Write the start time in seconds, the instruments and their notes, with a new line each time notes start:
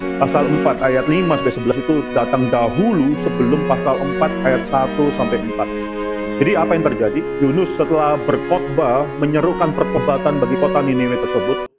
0.00 cello F#3, viola A#3, violin C#4 F#4
0.75 cello A#3, viola C#4, violin F#4 C#5
1.54 viola B3, cello B3, violin D#5
3.12 cello F3, violin G#4 C#5
3.89 cello F#3, viola A#3, violin F#4
4.28 violin E4
4.64 cello G3, violin D#4 D#5
5.45 viola G#3, cello G#3, violin C5
6.25 cello G#2
7.02 cello C#3, violin F4 G#4
7.79 viola C#4
9.35 cello F#3, violin F#4 A#4
9.72 violin G#4 B4
10.13 viola F#4, violin A#4 C#5
10.91 cello B3, violin B4 D5